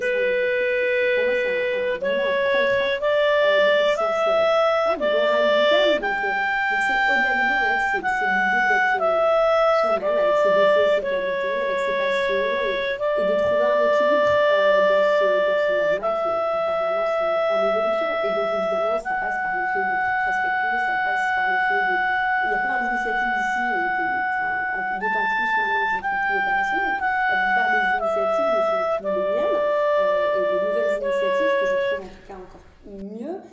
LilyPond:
\new Staff \with { instrumentName = "clarinet" } { \time 4/4 \tempo 4 = 60 b'2 cis''4 d''4 | e''4 d''4 g''2 | fis''4 e''4 d''4 cis''4~ | cis''4 d''2. |
e''2. fis''4~ | fis''1~ | fis''4 a''4 g''4 fis''4 | e''4 d''2 cis''4 | }